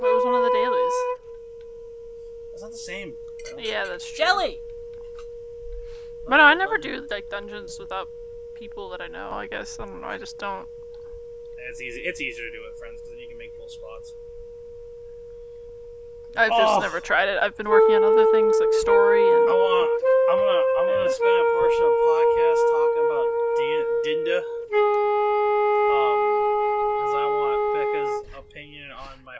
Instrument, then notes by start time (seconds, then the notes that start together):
saxophone
0.00 B4
1.17 A#4
17.66 A4
18.83 A#4
20.01 C5
21.18 A#4
24.69 G#4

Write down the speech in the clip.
It was one of the dailies. That's not the same. bro. Yeah, that's true. Jelly. But no, I never dungeon. do like dungeons without people that I know. I guess I don't know. I just don't. It's easy. It's easier to do with friends because then you can make full squads. I've just Oh. never tried it. I've been working on other things like story and I want. I'm gonna. I'm gonna Yeah. spend a portion of podcast talking about D- Dinda. Um, because I want Becca's opinion on my